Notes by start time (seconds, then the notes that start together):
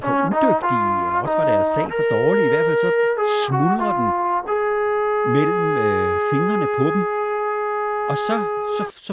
0.02 C#4
0.31 D#4
0.62 F4
1.25 D#4
1.89 A#4
3.17 G#4
3.51 F#4
3.79 F4
4.47 G#4